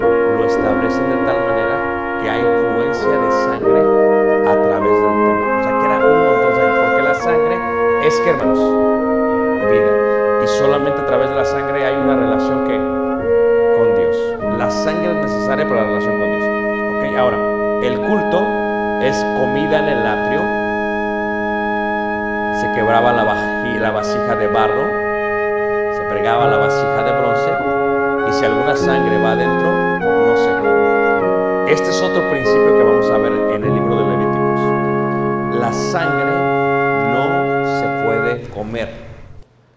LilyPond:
<<
  \new Staff \with { instrumentName = "trumpet" } { \time 4/4 \tempo 4 = 50 ais'2. dis''4 | c''4 f''4 cis''4 dis''4~ | dis''4 f''2. | dis''2. gis''4~ |
gis''1 | dis''2 f''4. fis''8 | gis''4 fis''8 f''8 dis''2 | cis''2 f''2 | }
  \new Staff \with { instrumentName = "horn" } { \time 4/4 f'2. dis'4~ | dis'8 gis'8 c''4 ais'4 gis'8 ais'8 | c''4 cis''2. | c''1~ |
c''1~ | c''2 cis''4 gis'4~ | gis'4 ais'2 gis'8 dis'8 | f'2 gis'2 | }
  \new Staff \with { instrumentName = "trombone" } { \time 4/4 cis'2~ cis'8 c'8 ais4 | gis8 c'4. f'4 dis'4 | gis'2. ais'4 | dis'1~ |
dis'1 | gis'2. cis'4~ | cis'8 c'8 cis'2 c'4 | gis2 cis'2 | }
  \new Staff \with { instrumentName = "tuba" } { \time 4/4 ais8 c'8 cis'4 ais8 gis8 g4 | gis4 a4 ais4 c'4 | gis4 cis'4 c'4 ais4 | gis1~ |
gis1~ | gis2 cis4 cis'4 | f4 ais8 gis8 fis4 gis4 | cis1 | }
>>